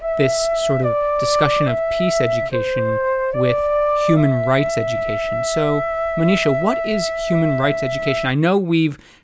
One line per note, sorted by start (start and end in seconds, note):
0.00 0.83 E5
0.83 1.66 D5
1.66 2.50 E5
2.52 3.32 C5
3.32 4.15 D5
4.15 8.32 E5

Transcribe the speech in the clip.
this sort of discussion of peace education with human rights education. So, Monisha, what is human rights education? I know we've